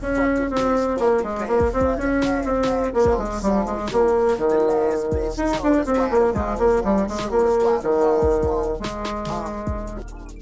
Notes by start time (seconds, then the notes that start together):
0.01 C#4
0.50 C4
0.99 A#3
1.23 G#3
1.47 A#3
1.72 C4
1.97 C#4
2.44 C4
2.93 A#3
3.17 G#3
3.41 G3
3.65 G#3
3.92 A#3
4.37 D#3
5.37 D#4
5.63 D4
5.85 C4
6.10 A#3
6.33 G#3
6.58 A#3
6.83 G3
7.07 G#3
7.30 A#3
7.82 D#3
8.79 G#3